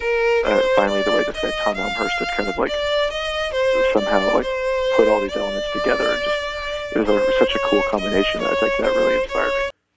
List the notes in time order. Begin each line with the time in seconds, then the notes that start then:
0.00 A#4
0.43 C5
0.87 D5
1.34 D#5
1.74 F5
2.67 D5
3.10 D#5
3.51 C5
3.97 D5
4.42 C5
5.28 D5
7.05 C5
7.49 C#5
7.98 D#5
8.39 C#5
8.82 C5
9.28 C#5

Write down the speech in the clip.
uh, finally the way this guy Tom Elmhirst had kind of like somehow like put all these elements together, and just it was a, such a cool combination. I think that really inspired me.